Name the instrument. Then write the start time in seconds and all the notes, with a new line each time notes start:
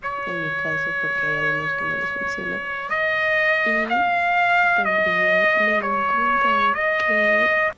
trumpet
0.03 C#5
2.89 D#5
3.89 F5
4.84 D#5
5.82 C#5
6.74 D#5